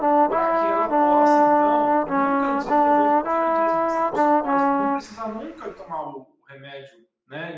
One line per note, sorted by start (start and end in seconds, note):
0.00 0.29 D4
0.31 0.89 E4
0.89 2.07 D4
2.07 2.66 C#4
2.69 3.24 D4
3.24 4.12 E4
4.15 4.44 D4
4.44 5.02 C#4